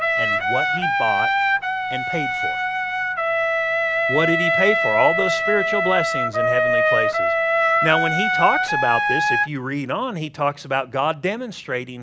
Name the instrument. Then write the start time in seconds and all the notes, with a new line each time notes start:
trumpet
0.00 E5
0.40 F#5
0.80 G5
1.61 F#5
3.17 E5
6.33 D#5
7.13 E5
7.88 F#5
8.67 G#5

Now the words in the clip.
and what he bought and paid for. What did he pay for? All those spiritual blessings in heavenly places. Now, when he talks about this, if you read on, he talks about God demonstrating